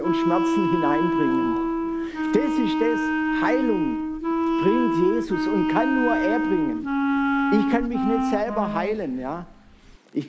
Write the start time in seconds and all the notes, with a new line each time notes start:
0.00 E4
2.11 D#4
4.21 E4
5.27 D#4
6.81 C#4
7.89 C4
8.43 G#3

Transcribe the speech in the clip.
und Schmerzen hineinbringen. Das ist das, Heilung bringt Jesus und kann nur er bringen. Ich kann mich nicht selber heilen, ja. Ich